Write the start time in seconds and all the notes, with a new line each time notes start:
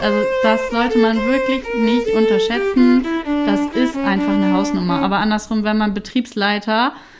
0.00 C5
0.69 A#4
0.89 A4
1.14 C5
1.63 A#4
2.04 A4
2.53 G4
2.76 F4
3.03 E4
3.24 D4
3.72 E4
3.93 C#4
4.15 D4
4.87 C#4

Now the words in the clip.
Also das sollte man wirklich nicht unterschätzen. Das ist einfach eine Hausnummer. Aber andersrum, wenn man Betriebsleiter